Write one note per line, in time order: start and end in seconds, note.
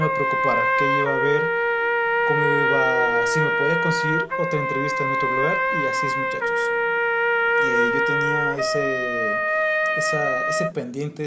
0.00 1.05 C5
1.05 4.27 A#4
4.30 6.40 C5
6.40 8.55 A#4
8.57 10.71 D#5